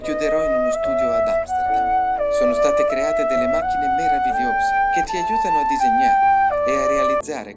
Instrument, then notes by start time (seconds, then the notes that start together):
flute
0.00 D#5
0.72 E5
1.46 F#5
2.18 D5
2.89 E5
3.61 F#5
4.32 G5
5.07 A5
5.79 G5
6.50 D5